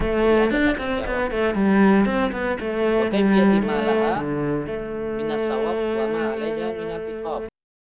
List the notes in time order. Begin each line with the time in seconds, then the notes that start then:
0.00 A3
0.50 D4
0.78 C4
1.06 B3
1.30 A3
1.54 G3
2.05 C4
2.31 B3
2.60 A3
3.11 G3
3.62 A3
4.14 D3
4.66 A3